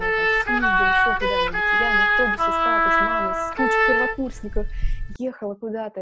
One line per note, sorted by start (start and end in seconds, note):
0.00 0.44 A4
0.46 0.60 G#4
0.61 1.20 F#4
1.20 1.50 B4
1.53 2.37 G#4
2.37 3.55 E4
3.57 4.16 A4